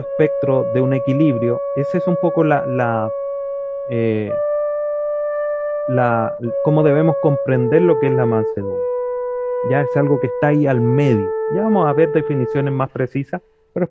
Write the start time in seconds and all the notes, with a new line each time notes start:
0.00 C#5
4.27 D5
6.43 C#5
7.49 A4
8.59 B4
10.69 A4